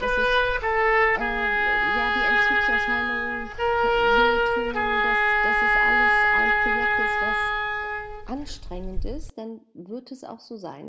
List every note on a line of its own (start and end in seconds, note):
0.00 0.59 B4
0.61 1.19 A4
1.19 3.54 G#4
3.58 4.74 A#4
4.74 8.27 G#4